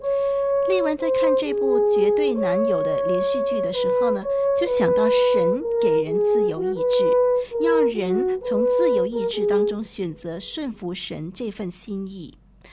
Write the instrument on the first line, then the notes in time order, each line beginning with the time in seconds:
horn
0.00 C#5
0.98 C5
1.44 G#4
2.34 C#5
3.74 B4
4.22 C#5
4.65 B4
5.61 A#4
6.06 G#4
6.56 F#4
6.75 B4
7.51 A#4
7.94 F#4
8.41 B4
9.12 A#4
9.33 G#4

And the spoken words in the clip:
丽文在看这部《绝对男友》的连续剧的时候呢，就想到神给人自由意志，要人从自由意志当中选择顺服神这份心意。